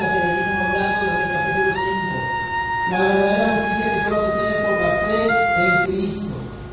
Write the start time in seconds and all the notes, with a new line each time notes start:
0.00 G#5
1.75 A#5
2.92 G#5
4.10 D#5
5.28 F5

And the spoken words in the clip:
la que venimos hablando desde el capítulo 5. La verdadera justicia que solo se tiene por la fe en Cristo.